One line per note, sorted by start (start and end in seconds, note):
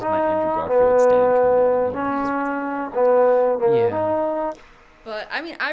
0.00 0.65 D#4
0.66 1.93 B3
1.93 2.91 C#4
2.93 3.58 B3
3.58 3.90 A#3
3.90 4.55 D#4